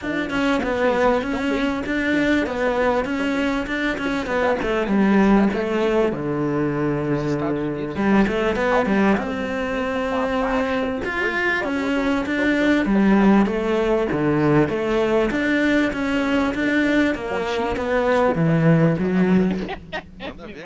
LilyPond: \new Staff \with { instrumentName = "cello" } { \time 4/4 \tempo 4 = 98 d'8 cis'8 b4 cis'4 d'4 | b4 cis'4 d'8 cis'8 b8 a8 | g4 a4 d2~ | d4 g8 a8 b8 g8 c'4~ |
c'2 f'4 cis'4 | d'4 g4 a4 d4 | a4 d'4 cis'4 d'4 | ais4 b4 e4 fis4 | }